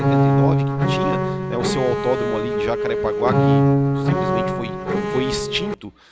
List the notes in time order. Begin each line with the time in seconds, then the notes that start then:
0.00 C#3
0.82 F#3
1.66 G#3
3.30 C#3
4.08 F#3
4.93 G#3